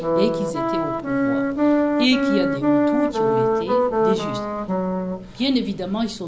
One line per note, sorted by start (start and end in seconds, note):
0.00 0.52 E3
0.53 1.02 E4
1.02 1.54 C#4
1.55 2.07 D4
2.10 2.60 C#4
2.60 3.12 D4
3.12 3.64 A3
3.66 3.90 B3
3.90 4.15 A3
4.17 4.67 G#3
4.67 5.18 F#3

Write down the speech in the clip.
et qu'ils étaient au pouvoir. Et qu'il y a des Hutus qui ont été des justes. Bien évidemment, ils sont